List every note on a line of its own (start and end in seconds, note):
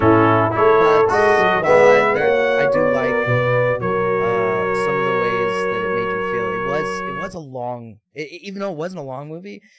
0.00 0.53 A2
0.00 0.50 C#4
0.00 0.56 E4
0.00 0.53 A4
0.50 1.09 A3
0.50 1.05 E4
0.50 1.10 C#5
0.57 1.66 A4
1.08 1.36 G#3
1.08 1.62 F#4
1.08 1.63 D#5
1.37 1.65 F#3
1.63 2.19 G#3
1.63 2.19 B3
1.63 2.20 B4
1.63 2.15 E5
2.15 2.73 A#3
2.15 7.35 F#4
2.15 2.99 C#5
2.15 2.70 F#5
2.73 3.26 B3
2.73 3.80 D5
2.99 3.27 A#4
3.26 3.80 B2
3.26 3.81 B4
3.80 7.35 F#3
3.80 7.35 A#4
3.80 7.34 C#5